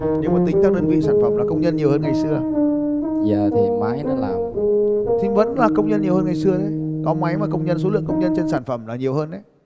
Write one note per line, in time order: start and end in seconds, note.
0.00 0.24 D#3
0.25 0.50 F3
0.51 0.76 G3
0.78 1.02 D#3
1.02 1.50 G#3
1.50 2.00 D#3
2.02 2.53 D#4
2.53 3.01 D4
3.01 3.51 D#4
3.51 4.01 A#3
4.04 4.27 C4
4.27 4.52 A#3
4.55 5.05 G#3
5.06 5.54 A#3
5.54 8.06 D#3
8.08 8.58 D#4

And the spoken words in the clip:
nhưng mà tính theo đơn vị sản phẩm là công nhân nhiều hơn ngày xưa giờ thì máy nó làm thì vẫn là công nhân nhiều hơn ngày xưa đấy có máy mà công nhân số lượng công nhân trên sản phẩm là nhiều hơn đấy